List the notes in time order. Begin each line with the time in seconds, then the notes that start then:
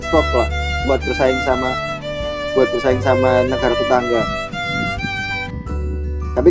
0.02 E5
0.50 F5
1.00 G5
1.25 F5
1.50 E5
2.01 D5
3.01 C5
3.48 D5
3.99 E5
4.52 F5
4.98 G5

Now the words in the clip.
stok lah buat bersaing sama buat bersaing sama negara tetangga. Tapi